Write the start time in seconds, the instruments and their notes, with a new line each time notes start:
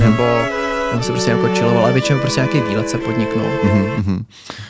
0.00 cello C#4, viola G#4, violin C#5 E5
0.49 violin B4
0.96 viola F#4, violin A4 D5
1.03 cello F#3
1.97 cello G#3, viola E4, violin B4
3.00 cello A3, violin A4 C5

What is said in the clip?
nebo, nebo se prostě jako čiloval, a většinou prostě nějaký výlet se podniknul. Mm-hmm.